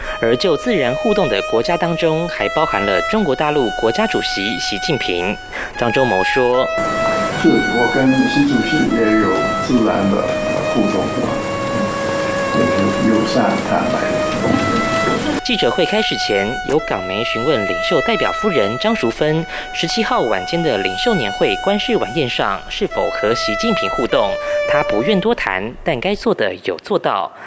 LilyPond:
\new Staff \with { instrumentName = "violin" } { \time 4/4 \tempo 4 = 76 dis''2. e''4 | fis''2.~ fis''16 gis''8.~ | gis''16 e''4 fis''4 gis''8 fis''8 e''8.~ | e''16 dis''2 cis''4.~ cis''16~ |
cis''4~ cis''16 dis''4 e''4 fis''8.~ | fis''4~ fis''16 e''2~ e''8.~ | e''16 fis''2.~ fis''8.~ | fis''4 e''4. d''4. | }